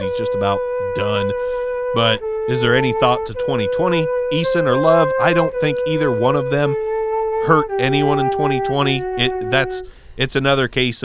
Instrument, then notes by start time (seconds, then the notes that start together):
flute
0.00 B4
2.20 A4
3.34 B4
4.42 C5
5.51 B4
6.59 A4
7.68 G4
8.77 F#4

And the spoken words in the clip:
he's just about done. But is there any thought to 2020? Eason or Love? I don't think either one of them hurt anyone in 2020. It that's it's another case